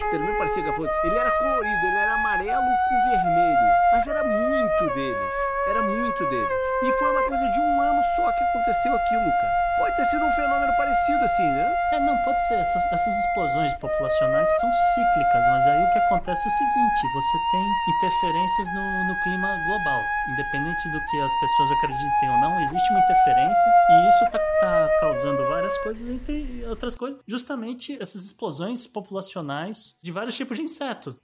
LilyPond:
\new Staff \with { instrumentName = "flute" } { \time 4/4 \tempo 4 = 74 gis'4 dis''4 gis''4 fis''4 | f''4 dis''4 cis''2 | c''4 f''2.~ | f''1~ |
f''4 dis''4 f''2 | gis''4 ais''2 gis''4~ | gis''2 ais''4 gis''4 | fis''4 f''4 dis''4 cis''4 | }